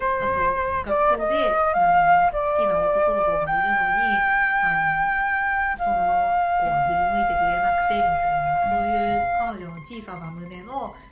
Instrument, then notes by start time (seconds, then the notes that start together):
flute
0.00 C5
0.88 D5
1.17 D#5
1.73 F5
2.32 D5
3.46 G5
5.78 F5